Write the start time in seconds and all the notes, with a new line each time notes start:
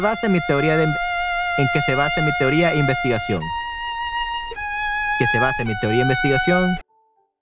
0.00 F5
3.40 A#5
4.55 G#5
5.65 F#5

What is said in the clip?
basa en mi teoría de, en que se basa mi teoría e investigación. Que se basa en mi teoría e investigación.